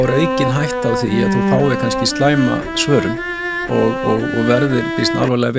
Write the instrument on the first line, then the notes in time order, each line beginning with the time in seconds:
cello
0.03 C4
0.54 B3
1.08 G3
1.60 C4
2.08 D4
2.65 E4
3.17 F4
3.68 C4
4.20 D4
4.70 E4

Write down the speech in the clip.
eru aukin hætt á því að þú fái kannski slæma svörun og, og, og verðir bísna alvarlega